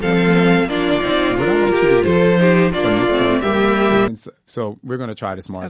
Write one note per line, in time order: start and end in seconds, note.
0.00 0.65 F3
0.00 0.68 C4
0.00 0.68 A4
0.00 0.68 F5
0.65 0.99 A#3
0.65 1.01 D4
0.65 1.70 F4
0.65 1.37 D5
1.01 1.37 C4
1.01 1.35 D#4
1.37 1.68 D4
1.37 2.37 F4
1.37 2.03 A#4
1.68 2.02 A#3
1.68 2.05 G4
2.03 2.73 F3
2.03 2.39 A4
2.03 2.71 C5
2.37 2.71 D#4
2.37 2.71 G4
2.71 3.07 A#3
2.71 3.08 D4
2.71 3.39 F4
2.71 3.41 D5
3.07 3.41 A3
3.07 3.42 C4
3.40 4.08 G3
3.40 4.08 A#3
3.40 4.08 G4
3.40 4.08 E5